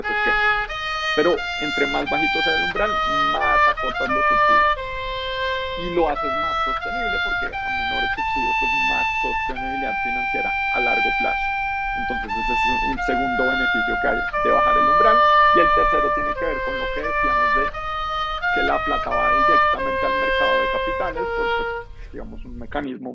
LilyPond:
\new Staff \with { instrumentName = "oboe" } { \time 4/4 \tempo 4 = 88 gis'4 dis''4 f''4 g''4 | dis''4 d''8 dis''16 f''16 d''4 c''4~ | c''4 e''4 f''4 g''4 | a''2 g''2~ |
g''2 a''4 f''4~ | f''4 d''2. | c''4 d''4 dis''4 f''8 dis''8 | d''4 c''2 ais'4 | }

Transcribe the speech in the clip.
ese esquema. Pero entre más bajito sea el umbral, más acotas los subsidios. Y lo haces más sostenible porque a menores subsidios, pues más sostenibilidad financiera a largo plazo. Entonces, ese es un segundo beneficio que hay de bajar el umbral. Y el tercero tiene que ver con lo que decíamos de que la plata va directamente al mercado de capitales por pues, digamos, un mecanismo